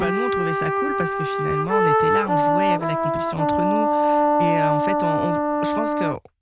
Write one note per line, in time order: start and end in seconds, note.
0.00 1.67 G4
1.68 2.25 A4
2.27 2.80 D4
2.80 3.36 E4
3.36 6.16 D4